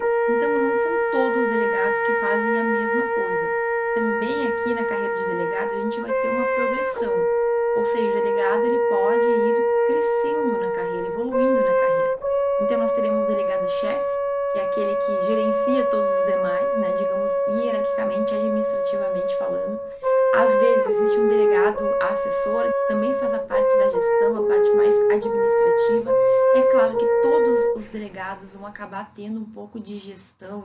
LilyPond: \new Staff \with { instrumentName = "horn" } { \time 4/4 \tempo 4 = 69 ais'1~ | ais'2. c''4 | ais'1~ | ais'4 c''4 cis''2~ |
cis''1~ | cis''2. c''4 | gis'4 cis''2 c''8 ais'8 | gis'4 ais'4 c''4 ais'4 | }